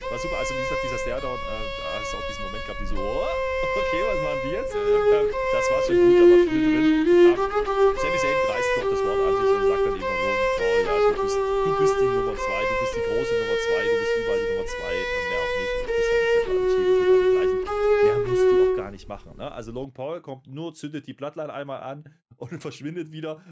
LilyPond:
\new Staff \with { instrumentName = "viola" } { \time 4/4 \tempo 4 = 102 c''2 cis''2~ | cis''4 c''2. | gis'4 c''4 f'4 dis'4 | f'8 g'16 gis'16 g'8 c''4 b'8 g'4~ |
g'4 c''4 ais'8 gis'8 g'4~ | g'4 c''4 ais'2~ | ais'4 b'2 ais'4 | fis'2 gis'4 fis'4 | }